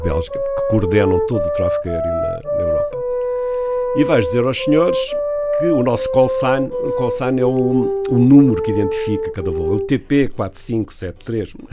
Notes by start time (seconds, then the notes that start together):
0.00 B4
0.27 C#5
0.80 A4
1.32 D5
1.86 E5
2.44 D5
2.91 B4
4.56 C5
5.07 D5
5.89 C5
6.69 B4
7.22 G4
8.29 A4
9.39 G4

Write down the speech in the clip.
Bélgica, que coordenam todo o tráfego aéreo na, na Europa. E vais dizer aos senhores que o nosso call sign, o call sign é o, o número que identifica cada voo, é o TP4573.